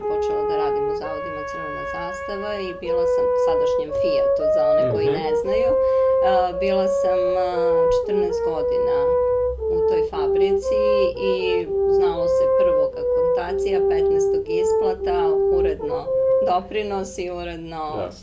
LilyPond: \new Staff \with { instrumentName = "horn" } { \time 4/4 \tempo 4 = 116 gis'2 cis''2~ | cis''4. b'2 cis''8~ | cis''8 dis''4 gis'8 ais'8 c''4.~ | c''8 cis''2 b'4 gis'8 |
ais'8 b'2 a'4 g'8~ | g'8 c''4 b'8 a'8 g'4 c''8~ | c''4 b'4 g'2 | a'4 g'4. a'16 b'16 c''4 | }